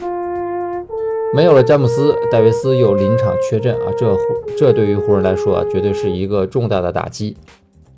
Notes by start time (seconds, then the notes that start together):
0.00 F4
0.89 A4
1.76 A#4
2.63 C5
3.55 A#4
4.42 G#4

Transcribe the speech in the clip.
没有了詹姆斯，戴维斯又临场缺阵啊，这这对于湖人来说啊，绝对是一个重大的打击。